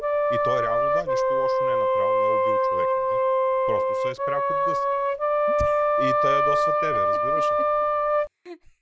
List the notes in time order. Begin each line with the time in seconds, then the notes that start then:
0.00 D5
1.05 C5
4.15 C#5
5.18 D5